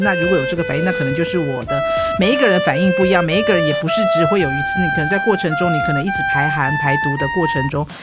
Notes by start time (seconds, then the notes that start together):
0.01 C5
0.56 B4
1.66 E5
2.21 D5
2.72 C5
3.30 D5
3.86 E5
4.37 G5
5.49 F5
6.05 G5
6.61 A5
7.15 A#5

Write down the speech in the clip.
那如果有这个反应，那可能就是我的。每一个人反应不一样，每一个人也不是只会有一次。你可能在过程中，你可能一直排寒排毒的过程中，